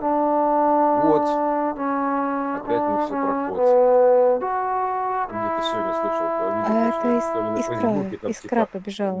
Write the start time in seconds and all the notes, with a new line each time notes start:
0.00 D4
1.75 C#4
2.66 D4
3.09 C#4
3.53 B3
4.40 F#4
5.29 E4